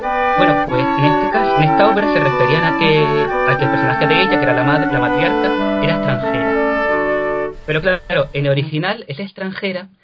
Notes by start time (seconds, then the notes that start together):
0.00 B3 B4 D5 G5
0.35 D4
0.67 C#4 E4 C#5 A5
0.99 D4 F#4
1.30 E4 G4 B4 G5
1.63 C#4 E4 A4
1.96 D4 F#4 D5 A5
2.29 B3
2.61 C#4 E4
2.79 G3
2.93 A3 F#4 C#5
3.26 B3 D5 G5
3.57 C#4 E4 A4
3.92 A3 C#4
4.26 D4 F#5
4.62 C#4
4.89 B3 B4
5.24 A3
5.56 G3 E5
6.19 A3 C#4 A4
6.54 D5
6.87 D3 F#4